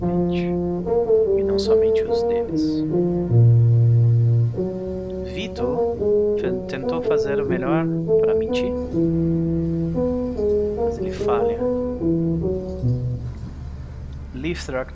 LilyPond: \new Staff \with { instrumentName = "tuba" } { \time 4/4 \tempo 4 = 145 f2 ais8 a8 g4 | a4 ais4 dis4 f4 | ais,2. fis4~ | fis4. b8 ais8 gis4 fis8~ |
fis8 b8 a8 gis8 fis8 e4 a8~ | a8 b4 e2~ e8 | b4 gis4 ais8 fis8 gis8 ais8 | b4 e4 fis4 b,4 | }